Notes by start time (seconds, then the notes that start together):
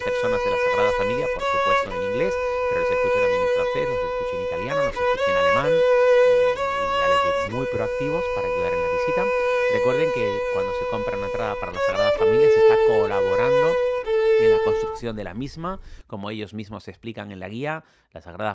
0.00 B4
1.39 C#5
1.90 B4
4.69 C#5
4.95 B4
5.17 C#5
5.63 B4
6.56 C#5
7.51 B4
11.74 C#5
11.94 D5
12.18 A4
13.10 B4
14.04 A4